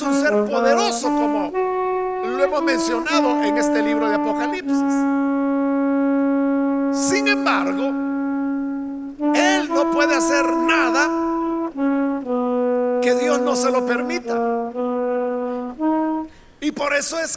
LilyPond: \new Staff \with { instrumentName = "saxophone" } { \time 4/4 \tempo 4 = 118 cis'8 gis8 ais4 d'4 fis'4~ | fis'4 e'4 d'2~ | d'4 cis'2.~ | cis'1~ |
cis'2 d'4 e'4~ | e'2. cis'4 | b1 | ais4 b2 dis'4 | }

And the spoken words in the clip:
un ser poderoso, como lo hemos mencionado en este libro de Apocalipsis. Sin embargo, él no puede hacer nada que Dios no se lo permita. Y por eso es